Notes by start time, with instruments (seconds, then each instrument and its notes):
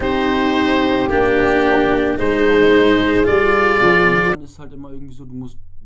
0.00 tuba C4, cello D#4, horn G4, oboe C5
1.08 tuba A#3, cello D4, oboe G4
2.16 tuba G#3, cello D#4, horn G#4, oboe C5
3.24 tuba G3, cello F4, oboe D5
3.81 tuba F3